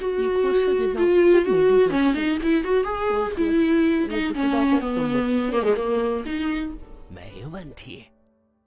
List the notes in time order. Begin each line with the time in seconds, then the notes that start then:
0.00 F#4
0.98 F4
1.45 F#4
1.90 C#4
2.14 D#4
2.42 E4
2.64 F#4
2.84 G#4
3.37 E4
4.10 D#4
4.34 C#4
4.80 B3
5.52 A#3
5.63 G#3
5.76 A#3
6.25 D#4